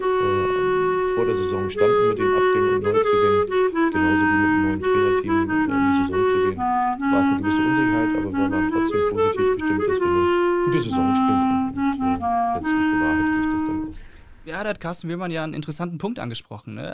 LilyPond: \new Staff \with { instrumentName = "clarinet" } { \time 4/4 \tempo 4 = 138 fis'1 | gis'4 fis'4. gis'16 a'16 gis'4 | fis'8 e'8 dis'2 fis'4 | e'8 dis'8 cis'4 fis'4 b4 |
cis'4 dis'2 cis'8 dis'8 | e'8 gis'8 a'8 fis'8 dis'8 gis'16 fis'16 f'4~ | f'4 c'2 cis'8 c'8 | ais4 dis'2. | }